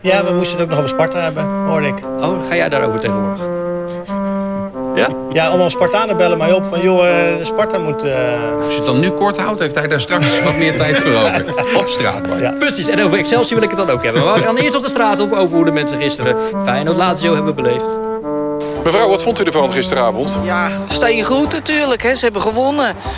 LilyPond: \new Staff \with { instrumentName = "bassoon" } { \time 4/4 \tempo 4 = 89 f4 c'4 g4 c4 | a8 g8 f4 g4 c4 | c'8 b8 a8 g8 fis8 d8 a4 | d2. d'4 |
cis'4 b4 cis'4 d'4 | e'4 b4 cis'4 d'4 | a8 g8 fis8 g8 a4 d4 | e4 fis4 g4 d4 | }